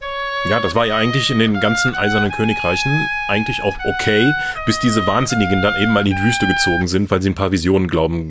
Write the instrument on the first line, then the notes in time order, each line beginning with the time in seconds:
oboe
0.01 C#5
0.74 D#5
1.53 F5
1.92 F#5
2.29 G#5
3.78 F#5
4.54 D#5
5.29 F5
6.10 G5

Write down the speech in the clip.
Ja, das war ja eigentlich in den ganzen Eisernen Königreichen eigentlich auch okay, bis diese Wahnsinnigen dann eben mal in die Wüste gezogen sind, weil sie ein paar Visionen glauben